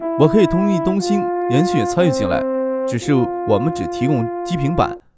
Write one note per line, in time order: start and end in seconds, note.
0.00 0.99 E4
0.99 1.96 F4
1.96 2.96 C4
3.00 5.00 F4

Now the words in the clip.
我可以同意东兴、联讯参与进来，只是我们只提供基平板，